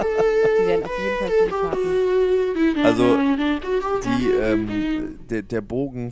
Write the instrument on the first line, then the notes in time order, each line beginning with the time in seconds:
viola
0.00 A4
0.85 B4
1.28 A4
1.50 G4
1.72 F#4
2.55 E4
2.75 D4
2.96 C#4
3.37 D4
3.62 F#4
3.81 G4
4.03 C#4
4.20 F#4
4.43 E4
4.68 D#4